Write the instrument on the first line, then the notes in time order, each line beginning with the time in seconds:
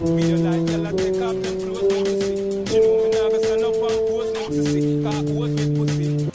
tuba
0.00 E3
0.90 F#3
1.78 G3
2.69 A3
4.47 D3